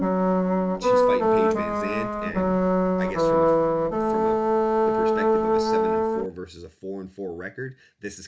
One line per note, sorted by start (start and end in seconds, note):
0.00 0.78 F#3
0.81 1.18 B3
1.18 1.53 A3
1.53 2.31 G#3
2.34 3.12 F#3
3.13 3.90 E3
3.90 6.24 A3